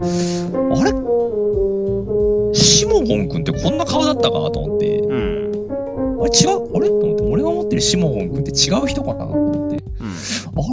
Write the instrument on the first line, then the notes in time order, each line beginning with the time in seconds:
tuba
0.00 F3
0.53 C4
1.05 A#3
1.30 G#3
1.53 G3
2.07 G#3
3.10 C#3
3.62 C#4
3.90 C4
4.15 A#3
4.65 G#3
5.69 C#4
5.96 C4
6.17 A#3
6.72 G#3
8.30 C#3
8.76 C#4
9.31 D4